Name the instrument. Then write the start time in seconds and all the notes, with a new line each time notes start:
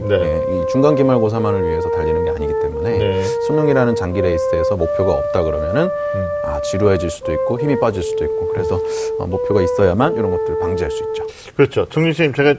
horn
0.00 C5
1.34 A#4
2.38 A4
2.71 A#4
4.10 C5
4.78 D5
7.21 C5
7.55 A#4
7.91 A4
9.29 B4
9.97 A4